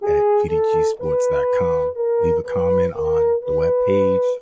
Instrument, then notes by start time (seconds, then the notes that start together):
horn
0.01 G#4
0.48 A4
0.99 B4
1.95 A#4
2.44 B4
2.95 A#4
3.42 B4